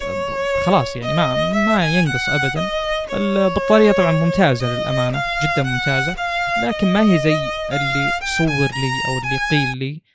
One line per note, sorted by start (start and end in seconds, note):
0.00 1.00 C#5
1.02 1.53 D#5
1.53 1.79 E5
1.81 2.06 G#5
2.06 2.55 F#5
2.55 3.07 D#5
3.08 4.60 C#5
4.60 5.11 D#5
5.13 5.64 F5
5.64 6.15 F#5
6.17 6.68 F5
6.68 7.70 D#5
7.70 8.21 F5
8.21 8.46 G5
8.47 8.72 G#5
8.72 9.23 A#5
9.23 9.74 G#5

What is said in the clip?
خلاص يعني ما ما ينقص ابدا. البطارية طبعا ممتازة للأمانة جدا ممتازة. لكن ما هي زي اللي صور لي أو اللي قيل لي.